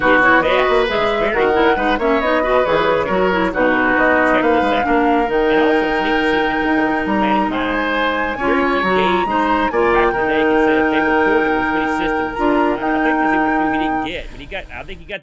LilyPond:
<<
  \new Staff \with { instrumentName = "flute" } { \time 4/4 \tempo 4 = 136 b'8 cis''8 dis''4 e''4 fis''4~ | fis''8 e''8 dis''4 cis''2 | b'4 dis''4 f''2 | g''1 |
ais''4 gis''2. | ais''2 gis''8 g''4.~ | g''1 | ais''4 g''2. | }
  \new Staff \with { instrumentName = "oboe" } { \time 4/4 fis'4 b'2 ais'4 | b'8 cis''4 b'4. ais'4 | fis'2 b'4 ais'4~ | ais'1~ |
ais'4 c''2 cis''4~ | cis''4 c''4 d''4 ais'4~ | ais'1~ | ais'1 | }
  \new Staff \with { instrumentName = "clarinet" } { \time 4/4 dis'8 e'8 fis'4 gis'4 fis'8 e'8 | dis'8 cis'8 dis'8 fis'8 gis'4 fis'8 e'8 | dis'2. d'4 | dis'1~ |
dis'2. f'4 | fis'8 f'8 dis'4 f'4 dis'4~ | dis'1 | f'4 dis'2. | }
  \new Staff \with { instrumentName = "bassoon" } { \time 4/4 b4. ais8 gis4 dis4 | gis8 ais8 b4 e4 fis4 | b,4 b4 ais8 gis8 ais4 | dis2. dis'4 |
g4 gis2 cis'4 | fis4 gis4 ais4 dis4~ | dis1 | d'4 dis'2. | }
>>